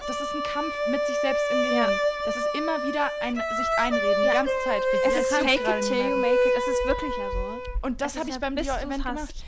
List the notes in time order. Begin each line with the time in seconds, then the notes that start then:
0.00 D5
3.36 E5
3.90 D5
4.45 C5
5.54 B4